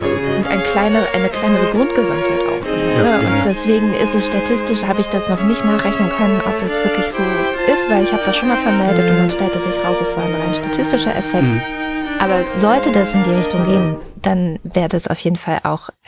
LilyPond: <<
  \new Staff \with { instrumentName = "violin" } { \time 4/4 \tempo 4 = 137 cis''8 dis''8 f''4 fis''8 f''8 dis''4 | cis''2 dis''4 f''4 | gis''2.~ gis''16 dis''8.~ | dis''16 e''2. f''8.~ |
f''16 g''4 a''4 g''4.~ g''16~ | g''16 f''4 d''2 dis''8.~ | dis''16 g''2.~ g''8.~ | g''4 f''4. dis''4. | }
  \new Staff \with { instrumentName = "violin" } { \time 4/4 gis'4 cis''2 c''4 | ais'2 gis'4. ais'8 | c''1~ | c''16 cis''2. d''8.~ |
d''16 c''2 d''4 c''8 ais'16~ | ais'16 a'4 ais'2~ ais'8.~ | ais'1 | c''2 ais'2 | }
  \new Staff \with { instrumentName = "viola" } { \time 4/4 f'8 fis'8 gis'4 ais'4 gis'4 | f'2 dis'4 cis'4 | dis'2.~ dis'16 gis'8.~ | gis'2~ gis'16 a'4.~ a'16~ |
a'16 g'4 f'4. dis'16 d'16 dis'8.~ | dis'16 f'2. dis'8.~ | dis'1~ | dis'2 d'4 g'4 | }
  \new Staff \with { instrumentName = "cello" } { \time 4/4 cis4 cis'8 c'8 ais4 gis4 | ais2 c'4 cis'4 | gis1~ | gis16 cis'2 a4 d'8.~ |
d'16 e'4 f'4 ais4 c'8.~ | c'16 f4 ais2 dis8.~ | dis2 dis'4. d'8 | c'8 ais8 gis4 ais4 dis4 | }
>>